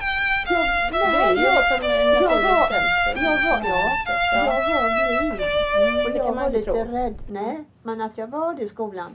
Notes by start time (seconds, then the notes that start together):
0.00 G5
0.45 F5
0.92 E5
1.35 F5
1.82 D5
2.29 E5
2.69 F5
3.15 G5
3.62 A5
4.05 F5
4.49 E5
5.38 D5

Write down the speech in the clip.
Jag, nej, du är ju jag, liksom en jag naturligt var- centrum. jag var- ja, sätt. Ja. jag var blyg. Mm, Och jag var lite tro. rädd. Nej, men att jag var det i skolan.